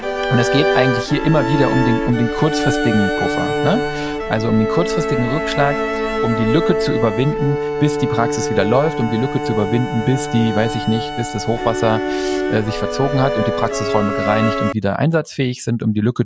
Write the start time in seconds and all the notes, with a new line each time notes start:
0.00 B3 G4 D5 G5
1.06 C#4 E4 A4 A5
2.12 D4 F#5
3.20 D3
4.19 A3 E5
4.27 C#4
7.35 D3 D4 F#5
11.55 D4 F#4
12.62 B3 G#4 D5
13.69 C#4 C#5 E5